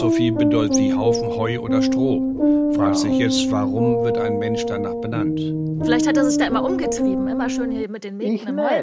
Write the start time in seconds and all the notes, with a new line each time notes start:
0.00 E4
0.35 D4
0.68 C4
1.00 A#3
1.67 C4
2.39 D4
3.07 C4
3.75 A#3
5.11 D#3
5.80 D#4
6.12 D4
6.50 C4
6.82 A#3
6.98 C4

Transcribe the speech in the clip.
so viel bedeutet wie Haufen Heu oder Stroh. Fragt ja. sich jetzt, warum wird ein Mensch danach benannt? Vielleicht hat er sich da immer umgetrieben, immer schön hier mit den Mädchen im Heu